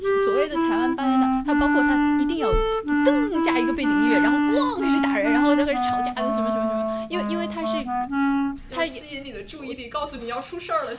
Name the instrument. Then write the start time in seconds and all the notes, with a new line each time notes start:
clarinet
0.00 G4
0.51 E4
0.97 C4
1.43 D4
2.36 A4
2.83 D4
3.30 E4
3.79 D4
4.75 C#4
5.20 D4
5.69 B3
6.15 A3
7.08 G#3
7.58 A3
7.83 B3
8.07 C#4